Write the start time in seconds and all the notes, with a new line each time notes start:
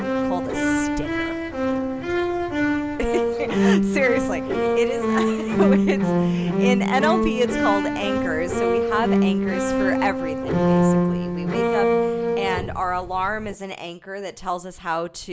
0.00 C4
0.53 D4
1.03 E4
1.52 C4
2.01 F4
2.50 D4
2.99 A#3
3.51 G3
4.00 C4
4.53 A#3
5.01 A3
5.52 G3
6.00 F3
6.50 G3
6.99 A3
7.50 D4
8.00 C4
8.52 A#3
9.02 G3
9.49 C4
10.51 F3
11.52 A#3